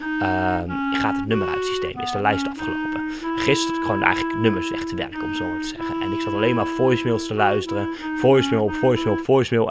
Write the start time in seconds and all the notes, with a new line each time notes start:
0.00 D#4
0.66 C#4
1.27 F#4
1.93 B3
2.22 C#4
2.55 D#4
3.19 E4
5.10 D#4
5.76 E4
7.33 F#4
7.64 E4
7.98 D#4
8.29 C#4
8.64 D#4
8.92 E4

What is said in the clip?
ehm, gaat het nummer uit het systeem, is de lijst afgelopen. En gisteren zat ik gewoon eigenlijk nummers weg te werken, om zo maar te zeggen. En ik zat alleen maar voicemails te luisteren, voicemail op voicemail op voicemail.